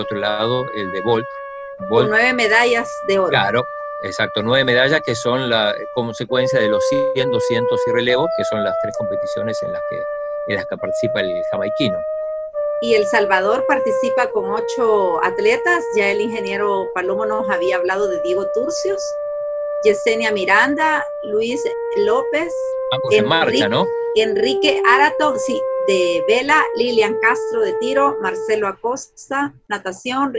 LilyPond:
\new Staff \with { instrumentName = "horn" } { \time 4/4 \tempo 4 = 67 cis''2 d''2~ | d''2. c''4 | b'4 e''4 d''2 | dis''2 d''4 c''4 |
ais'2. c''4 | d''1 | ais'4 c''4 ais'4 g'4 | c''4. ais'8 a'2 | }